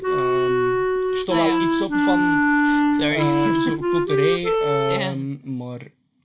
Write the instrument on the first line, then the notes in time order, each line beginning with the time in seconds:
clarinet
0.00 F#4
1.27 E4
1.88 D4
3.15 E4
3.79 F4
4.06 G4
4.42 A4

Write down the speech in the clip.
Ehm, er stond Ah, wel ja. iets op van Sorry. eh zo koterij, ehm, maar